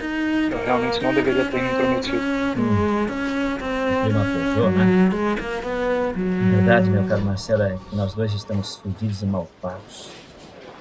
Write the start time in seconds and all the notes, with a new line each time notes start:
0.00 D#4
0.52 A#3
1.01 D#4
1.28 C#4
1.51 C4
2.06 C#4
2.57 G#3
3.08 C#4
3.59 C4
4.10 C#4
4.62 F#3
5.11 G#3
5.39 A#3
5.62 B3
6.15 F#3